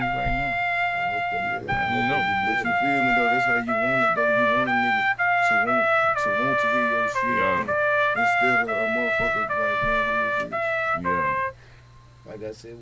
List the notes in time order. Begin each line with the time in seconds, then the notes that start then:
0.00 F5
1.67 G5
2.64 F5
3.67 E5
4.16 D5
4.66 G5
5.17 F5
5.66 E5
6.14 D5
7.14 C5
7.67 D5
8.15 F5
8.67 E5
9.48 D5
10.51 E5
11.04 C5